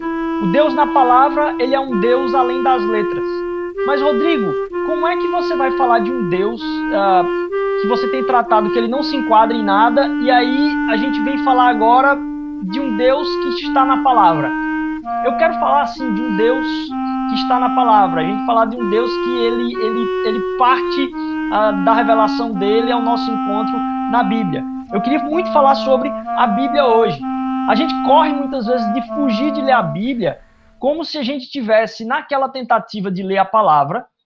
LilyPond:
\new Staff \with { instrumentName = "clarinet" } { \time 4/4 \tempo 4 = 64 e'2 f'2 | g'4 f'2 dis'8 f'8 | g'4 f'8 dis'8 d'2~ | d'4. dis'8 f'8 d'8 dis'4 |
ais4 dis'4 c'2 | f'4 fis'4 f'8 dis'8 cis'4 | c'2~ c'8 ais8 a4 | ais4 c'4. ais8 a4 | }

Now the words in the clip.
O Deus na palavra, ele é um Deus além das letras. Mas, Rodrigo, como é que você vai falar de um Deus uh, que você tem tratado que ele não se enquadra em nada, e aí a gente vem falar agora de um Deus que está na palavra? Eu quero falar, assim, de um Deus que está na palavra. A gente falar de um Deus que ele, ele, ele parte da revelação dele ao nosso encontro na Bíblia. Eu queria muito falar sobre a Bíblia hoje. A gente corre muitas vezes de fugir de ler a Bíblia como se a gente tivesse naquela tentativa de ler a palavra,